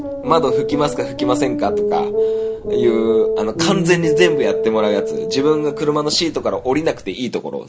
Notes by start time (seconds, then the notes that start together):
0.00 C#4
0.23 B3
0.47 A3
0.71 B3
0.94 C#4
1.17 D4
1.65 G#3
2.12 A3
2.65 G#3
3.05 A3
3.55 E3
4.01 A3